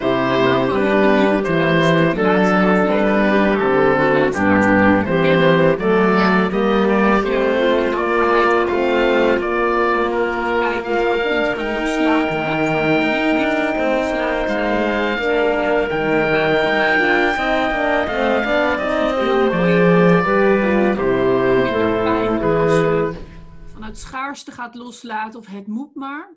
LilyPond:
<<
  \new Staff \with { instrumentName = "oboe" } { \time 4/4 \tempo 4 = 83 c''4 b'4 c''4 a'4 | b'4 a'4 g'4 c''4 | d''4 dis''8 d''8 c''4 d''4 | f''4 d''4 ais'4 f''4 |
g''1 | f''2 g''2~ | g''4 f''4 dis''4 d''4~ | d''4 c''2 b'4 | }
  \new Staff \with { instrumentName = "clarinet" } { \time 4/4 g'2. a'4~ | a'8 g'4 fis'8 d'4 g'4 | a'4 g'4. f'4.~ | f'2. ais'4~ |
ais'2. c''4~ | c''4 ais'2. | dis''4. d''4 c''4. | b'4 g'4 a'4 gis'4 | }
  \new Staff \with { instrumentName = "horn" } { \time 4/4 e'4 d'4 e'4 d'4~ | d'4 c'4 b4 c'4 | a4 ais4 c'4 ais4 | c'4 ais2 f'8 d'8 |
dis'1~ | dis'4 d'4 dis'4. f'8 | dis'8 d'8 c'8 d'8 dis'8 g'8 gis'4 | g'8 f'8 e'2. | }
  \new Staff \with { instrumentName = "cello" } { \time 4/4 c4 g4 e4 fis4 | g4 d4 g,4 e4 | fis4 g4 a4 ais4 | a4 ais2. |
dis'4 dis4 dis'8 d'8 c'8 ais8 | gis4 ais4 dis4 dis'8 d'8 | c'8 ais8 a8 b8 c'4 f4 | g4 c4 a,4 e4 | }
>>